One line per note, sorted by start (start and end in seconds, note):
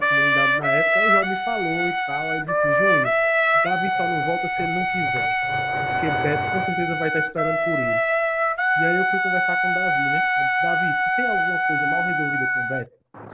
0.01 0.62 D5
0.62 1.22 E5
1.22 2.45 F#5
2.47 3.04 D5
3.04 3.65 E5
3.65 7.32 F#5
7.36 8.57 E5
8.57 12.85 F#5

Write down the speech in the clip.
comunidade na época, aí o Jó me falou e tal. Aí ele disse assim: Júnior, Davi só não volta se ele não quiser. Porque Beto com certeza vai estar esperando por ele. E aí eu fui conversar com o Davi, né? Eu disse: Davi, se tem alguma coisa mal resolvida com o Beto,